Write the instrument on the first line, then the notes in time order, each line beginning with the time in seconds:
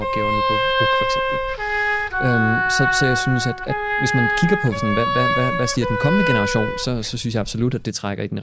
oboe
0.00 C5
1.58 G#4
2.11 F#4
3.67 G#4
4.70 C#5
5.80 B4